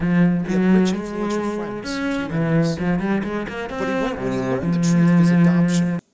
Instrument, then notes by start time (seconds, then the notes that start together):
cello
0.00 F3
0.47 F#3
0.93 G#3
1.83 C#4
2.30 E3
2.79 F3
2.99 G3
3.23 G#3
3.48 A#3
3.69 C4
4.17 C3
4.61 F3